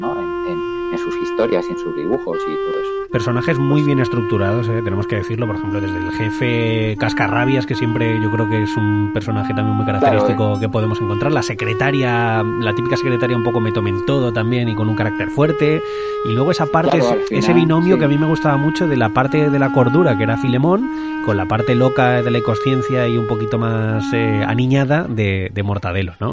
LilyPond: \new Staff \with { instrumentName = "clarinet" } { \time 4/4 \tempo 4 = 78 f'2. g'4 | f'2. dis'4~ | dis'4 d'4 dis'2 | c'2 f'4 fis'4 |
f'2. dis'4 | gis'2 g'8 f'8 dis'4~ | dis'4 cis'2 dis'4 | gis'2. cis'4 | }